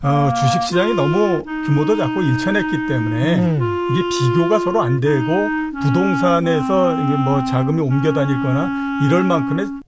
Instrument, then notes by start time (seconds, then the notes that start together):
clarinet
0.02 A#3
0.70 F4
1.44 D#4
3.57 F4
5.02 D#4
5.71 C#4
6.41 C4
7.87 C#4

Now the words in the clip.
어, 주식 시장이 너무 규모도 작고 일천했기 때문에 음. 이게 비교가 서로 안 되고 부동산에서 이게 뭐 자금이 옮겨 다닐 거나 이럴 만큼의